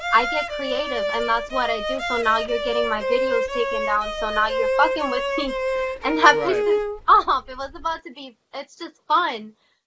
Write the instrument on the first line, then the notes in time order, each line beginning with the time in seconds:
violin
0.00 F5
0.49 D5
1.49 D#5
1.99 F5
2.22 D#5
2.47 D5
3.00 C5
3.48 C#5
4.01 D#5
4.47 C5
4.98 C#5
5.47 C5
6.01 A#4
6.48 G#4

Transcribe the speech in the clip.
I get creative and that's what I do. So now you're getting my videos taken down. So now you're fucking with me. And that Right. pisses me off. It was about to be, it's just fun.